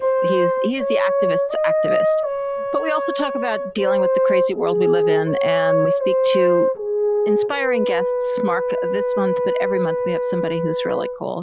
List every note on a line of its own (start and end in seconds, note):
0.00 0.73 C5
0.77 1.49 C#5
1.49 2.23 D#5
2.23 3.73 C#5
3.77 4.52 C5
4.53 5.25 G#4
5.25 6.00 C#5
6.00 6.75 C5
6.75 7.50 G#4
7.52 11.24 B4